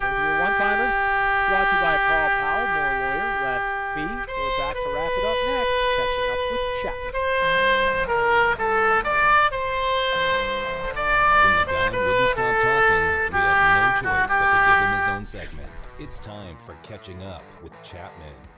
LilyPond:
\new Staff \with { instrumentName = "oboe" } { \time 4/4 \tempo 4 = 126 g'1~ | g'1~ | g'4 c''4 b'2~ | b'2. c''4~ |
c''4 ais'4 a'4 d''4 | c''2. d''4~ | d''8 c''8 b'4 a'2 | g'4. fis'8 g'2 | }